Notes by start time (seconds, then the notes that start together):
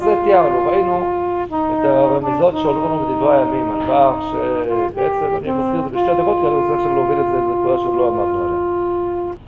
0.00 F4
1.48 D#4
2.19 D4
2.49 D#4
4.66 F4
4.92 G4
5.41 C4
5.90 F4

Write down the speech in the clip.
זה תיארנו, ראינו את הרמיזות שעולות לנו בדברי הימים, על כך שבעצם, אני מזכיר את זה בשתי דקות, כי אני רוצה עכשיו להוביל את זה לנקודה שעוד לא עמדנו עליה.